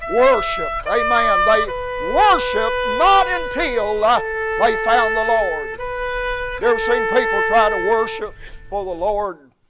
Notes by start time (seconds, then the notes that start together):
0.00 E5
0.85 D5
1.67 B4
4.15 A4
5.78 B4
6.61 A4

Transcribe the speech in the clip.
worshiped. Amen. They worshiped not until uh, they found the Lord. You ever seen people try to worship before the Lord